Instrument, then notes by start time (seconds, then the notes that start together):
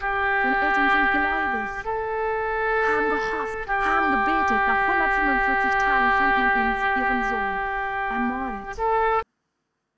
oboe
0.00 G4
1.84 A4
3.66 G4
8.77 A4